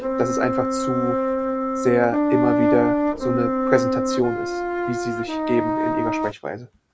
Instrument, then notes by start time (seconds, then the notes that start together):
bassoon
0.00 C4
2.10 D4
3.19 C4
4.22 F4
5.27 D#4